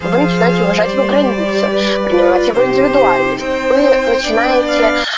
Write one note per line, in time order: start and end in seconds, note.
0.00 0.85 F3
0.00 0.83 G#4
0.00 1.69 C5
0.00 0.85 F5
0.83 2.53 G3
0.83 2.09 G4
0.83 2.53 D5
1.71 2.54 B4
2.11 2.53 F4
2.53 3.37 C3
2.53 4.22 D#4
2.53 3.38 G4
2.53 3.38 C5
3.38 4.24 C4
3.38 4.23 C5
3.38 4.65 G5
4.23 5.04 B3
4.23 5.04 D4
4.23 5.04 D5
4.67 5.04 F5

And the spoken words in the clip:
Вы начинаете уважать его границы, принимать его индивидуальность. Вы начинаете